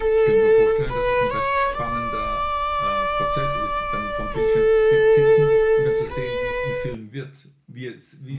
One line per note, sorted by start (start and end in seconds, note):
0.00 0.87 A4
0.89 1.30 B4
1.30 1.74 C#5
1.74 4.34 D5
4.34 6.08 A4
6.09 6.94 B4